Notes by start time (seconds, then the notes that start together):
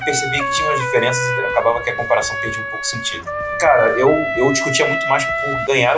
0.00 F#5
0.39 C#5
0.79 B4
1.60 C#5
3.25 D5
4.06 E5